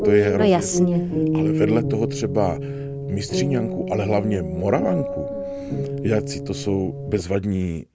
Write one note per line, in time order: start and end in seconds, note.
0.00 0.36 G#3
0.36 0.72 F#3
0.72 1.09 F3
1.11 1.80 D#3
1.80 3.29 C#3
3.31 4.78 F#3
4.78 5.70 C#4
5.70 7.18 C#3